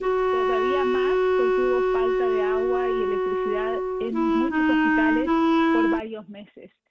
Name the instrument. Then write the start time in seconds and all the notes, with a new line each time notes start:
clarinet
0.00 F#4
4.12 E4
4.50 D#4
5.24 E4